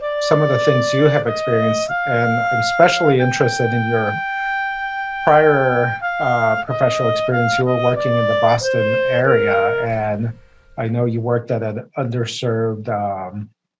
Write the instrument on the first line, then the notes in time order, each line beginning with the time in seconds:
clarinet
0.00 D5
1.24 D#5
1.87 F5
3.17 G5
6.00 F5
6.67 D#5
7.31 F5
7.65 D#5
7.95 D5
8.60 C5
9.24 A#4